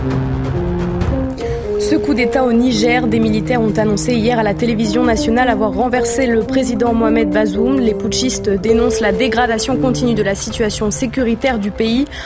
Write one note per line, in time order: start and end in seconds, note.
0.00 0.52 C3
0.52 1.06 F3
1.09 1.36 C4
1.39 1.62 A#3
1.62 2.16 G#3
2.16 2.70 A#3
2.70 4.84 D#3
4.84 5.11 D#4
5.14 5.39 D4
5.39 5.92 C4
5.93 6.46 A#3
6.46 7.00 C4
7.00 7.52 D4
7.52 8.59 G3
8.61 9.68 A3
9.70 10.23 D3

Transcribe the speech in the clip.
Ce coup d'État au Niger, des militaires ont annoncé hier à la télévision nationale avoir renversé le président Mohamed Bazoum. Les putschistes dénoncent la dégradation continue de la situation sécuritaire du pays.